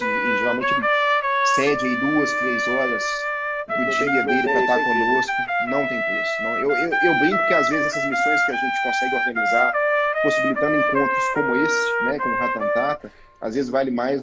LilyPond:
\new Staff \with { instrumentName = "trumpet" } { \time 4/4 \tempo 4 = 148 b'4. cis''8 d''4 cis''4 | d''1~ | d''4 e''4 f''8 g''8 a''4~ | a''4 g''8 f''8 e''2~ |
e''8 f''8 g''4 e''4 d''8 e''8 | f''4 g''2 f''4 | d''4 dis''4 d''4 c''4 | ais'2 c''4 d''4 | }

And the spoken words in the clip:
e, e geralmente ele cede aí duas, três horas do dia tem, dele para estar conosco, não tem preço. Não, eu, eu, eu, brinco que às vezes essas missões que a gente consegue organizar, possibilitando encontros como esse, né, como o Ratan Tata, às vezes vale mais